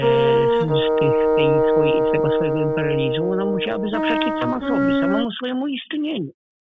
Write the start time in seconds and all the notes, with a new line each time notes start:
0.00 A#3
0.67 D#3
3.91 D#4
4.60 C#4